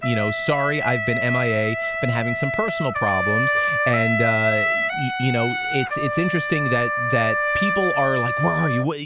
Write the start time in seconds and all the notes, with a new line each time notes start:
0.01 E5
2.94 D5
3.93 E5
4.89 F#5
5.90 D5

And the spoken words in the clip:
you know, sorry, I've been MIA, been having some personal problems, and uh, y- you know, it's it's interesting that that people are like, where are you? What,